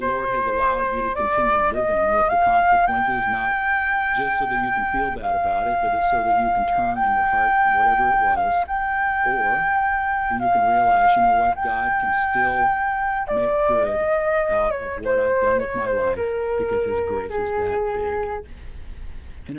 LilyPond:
\new Staff \with { instrumentName = "flute" } { \time 4/4 \tempo 4 = 104 c''2 d''4 dis''4 | f''4 g''2.~ | g''4 f''2. | g''2~ g''8 f''8 g''4~ |
g''2 f''2 | g''2. d''4 | dis''4. cis''8 c''4 cis''8 c''8 | ais'2 gis'2 | }